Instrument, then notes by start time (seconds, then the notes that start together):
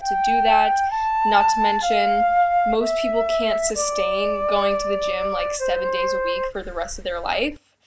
flute
0.00 G5
0.90 A5
1.82 F5
2.79 E5
3.74 D5
5.59 C5